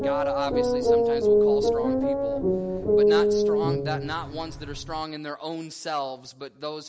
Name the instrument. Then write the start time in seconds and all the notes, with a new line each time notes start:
tuba
0.00 C#4
0.52 B3
0.84 A#3
1.20 G#3
1.63 A#3
1.83 C4
2.01 C#4
2.42 F#3
2.85 G#3
3.63 C#3